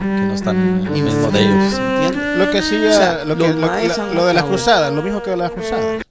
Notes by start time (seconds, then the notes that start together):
0.00 G3
0.42 F#3
0.87 D3
1.30 G3
1.71 C4
2.14 D4
2.57 D#4
3.00 A#3
5.57 A3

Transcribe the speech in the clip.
Que no están en lo mismo de ellos. ¿entiende? Lo que hacía, O sea, lo, los que, lo, la- lo de las cruzadas, lo mismo que de las cruzadas.